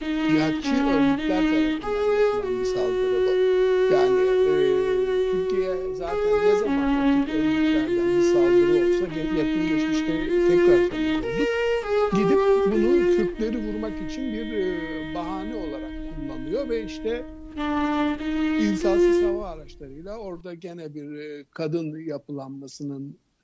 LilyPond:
\new Staff \with { instrumentName = "viola" } { \time 4/4 \tempo 4 = 99 dis'4 cis'4 dis'4 gis'4 | fis'1~ | fis'2 gis'4 cis'4 | dis'4 f'2 dis'4~ |
dis'4 f'4 dis'8 ais'4 gis'8 | g'4 f'4 dis'2~ | dis'1~ | dis'4 d'4 dis'4 f'4 | }